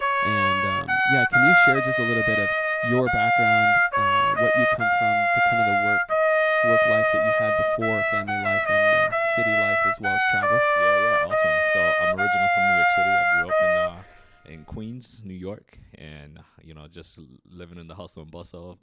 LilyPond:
\new Staff \with { instrumentName = "trumpet" } { \time 4/4 \tempo 4 = 138 cis''2 fis''4 f''4 | dis''2. f''4~ | f''4 cis''4 dis''4 f''4~ | f''2 dis''2~ |
dis''2 e''4 fis''8 e''8 | dis''4 e''2 fis''4 | d''2 dis''2 | f''2. dis''4 | }